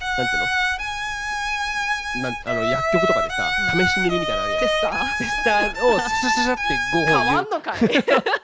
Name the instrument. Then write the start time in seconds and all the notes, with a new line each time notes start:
violin
0.00 F#5
0.78 G#5
2.46 E5
3.28 F#5
4.08 D#5
4.91 G#5
5.74 A5
6.56 G#5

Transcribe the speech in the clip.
なんていうの？なんあの薬局とかでさ、うん。試し塗りみたいなのあるやん。テスター？テスターをシャシャシャシャって5変本言う。わんのかい？